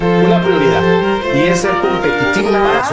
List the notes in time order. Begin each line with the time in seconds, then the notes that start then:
0.00 F3 F4 A4 C5
0.41 G4 A#4
0.62 E3
0.79 F3 A4
1.00 G3 A#4
1.21 A3 F4 C5
1.42 F3
1.60 A#3 A#4 D5
1.80 C4 D#5
2.01 D4 F5
2.23 G4
2.34 G#4
2.44 G3 G4 D#5
2.64 A3 C5